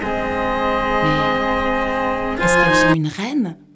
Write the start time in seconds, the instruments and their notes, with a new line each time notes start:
0.00 bassoon G#3, cello C4, flute G#4, oboe D#5
2.37 bassoon F3, cello F4, flute C5, oboe G#5
2.67 cello D#4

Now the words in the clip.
Mais est-ce qu'elles ont une reine?